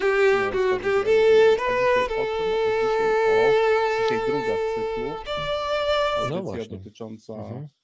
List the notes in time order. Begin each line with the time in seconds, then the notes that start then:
0.00 G4
0.53 F#4
0.82 G4
1.05 A4
1.58 B4
2.08 A4
5.25 D5